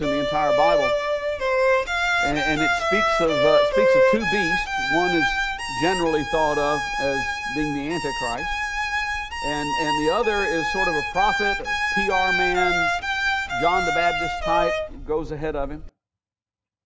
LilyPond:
\new Staff \with { instrumentName = "violin" } { \time 4/4 \tempo 4 = 129 d''2. c''4 | f''4 g''8 f''8 e''4 d''4 | c''4 gis''4 g''2 | ais''4 gis''2.~ |
gis''4 ais''4 gis''2 | ais''2 gis''2 | g''4 gis''4 g''4 f''4 | g''4 f''2 dis''4 | }